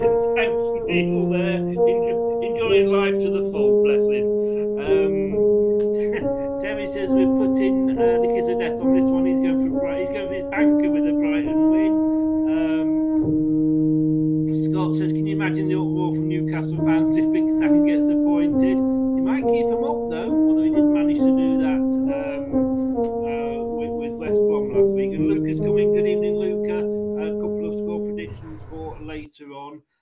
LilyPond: \new Staff \with { instrumentName = "tuba" } { \time 4/4 \tempo 4 = 68 ais4 f4 ais4 g4 | gis4. g8 gis4 cis'4 | c'4 ais4 c'4 cis'4 | d'4 dis'2 dis4~ |
dis2. dis'4 | d'4 c'4 ais4 dis'8 d'8 | c'4 cis'8 c'8 ais4. gis8 | g8 dis8 gis2. | }